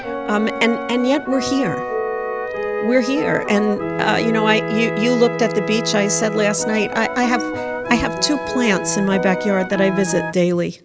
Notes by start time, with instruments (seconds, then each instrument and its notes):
0.00 tuba A#3, trombone C#4, horn C#5, trumpet F#5
1.25 tuba B3, trombone F#4, horn B4, trumpet D#5
1.88 tuba A3
2.53 tuba G#3, trombone G#4
3.12 tuba B3, trombone A4
3.44 trombone F#4
3.77 tuba E3, trombone G#4, trumpet E5
6.57 tuba B3, trombone D#4, trumpet F#5
6.87 tuba C#4, trombone E4
7.21 tuba D#4, trombone F#4
7.54 tuba B3, trombone D#4
7.82 tuba E3, trombone E4, trumpet G#5
8.14 tuba F#3
8.46 tuba G#3
8.76 tuba E3
9.05 tuba B3, trombone D#4, trumpet F#5
9.70 tuba E3, trombone E4, trumpet G#5
10.04 trombone D#4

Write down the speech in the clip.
Um, and, and yet we're here. We're here. And, uh, you know, I, you, you looked at the beach. I said last night, I, I, have, I have two plants in my backyard that I visit daily.